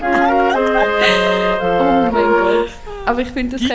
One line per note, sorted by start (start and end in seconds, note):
0.00 0.53 C#4
0.00 0.26 F4
0.00 0.27 G#4
0.00 0.53 F5
0.26 0.53 F#4
0.26 0.54 A#4
0.53 0.80 C4
0.53 1.58 G#4
0.53 2.11 C5
0.53 1.59 D#5
0.81 1.06 G#3
1.06 1.59 F#3
1.58 2.14 F3
1.58 2.11 A4
1.58 2.12 F5
2.11 2.67 A#3
2.11 2.66 F4
2.11 2.64 A#4
2.11 2.67 C#5